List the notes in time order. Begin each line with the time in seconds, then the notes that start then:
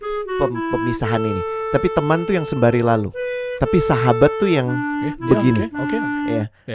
0.01 G#4
0.25 F#4
0.51 E4
1.00 A4
3.13 B4
3.62 A4
4.63 D4
5.18 E4
5.70 D4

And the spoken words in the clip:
pem- pemisahan ini. Tapi teman tuh yang sembari lalu. Tapi sahabat tuh yang Eh, ya, begini. oke oke oke. ya.